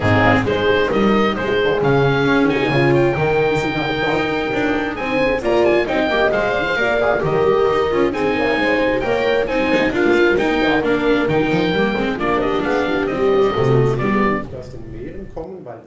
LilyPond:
<<
  \new Staff \with { instrumentName = "oboe" } { \time 4/4 \tempo 4 = 133 gis'4 c''4 dis''4 c''4 | f''4. gis''4 g''4.~ | g''2. gis''4 | ais''8 gis''8 g''4 f''2 |
dis''2 gis''2 | g''4 gis''4 f''4 g''4 | f''4 g''2 d''8 dis''8 | f''4 dis''2 d''4 | }
  \new Staff \with { instrumentName = "horn" } { \time 4/4 dis'4 gis'4 ais'4 gis'4~ | gis'2 cis''4 ais'4~ | ais'2. c''4 | d''4 dis''4. d''16 c''16 d''4 |
ais'2 gis'8 ais'8 c''4 | cis''4 c''4 ais'2~ | ais'2. f'8 g'8 | gis'8 g'4. fis'4 g'4 | }
  \new Staff \with { instrumentName = "viola" } { \time 4/4 c'4 dis'2. | cis'4. dis'8 f'4 dis'4~ | dis'1 | f'4 dis'8 g'8 c''4 ais'8 gis'8 |
g'4. f'8 dis'2 | ais'4 dis'4 f'4 dis'4 | d'4 dis'4 ais8 c'8 d'4~ | d'4 g4 a4 b4 | }
  \new Staff \with { instrumentName = "double bass" } { \time 4/4 gis,4 gis4 g4 gis4 | cis4 cis'4 cis4 dis4~ | dis4 dis'4 d'4 c'4 | ais4 c'8 ais8 gis4 ais4 |
dis4 dis'8 cis'8 c'4 gis4 | ais4 c'4 d'4 dis'4 | ais4 dis8 f8 g8 gis8 ais4 | b4 c'4 c4 g4 | }
>>